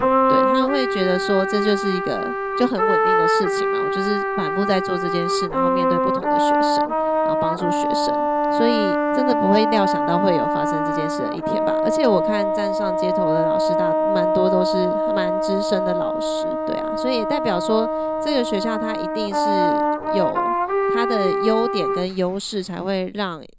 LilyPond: \new Staff \with { instrumentName = "trombone" } { \time 4/4 \tempo 4 = 87 c'4 g'2. | a'4 g'2. | c'4 d'4 dis'4 d'4~ | d'1~ |
d'8 dis'2.~ dis'8~ | dis'1~ | dis'1 | d'4 dis'8 f'8 g'2 | }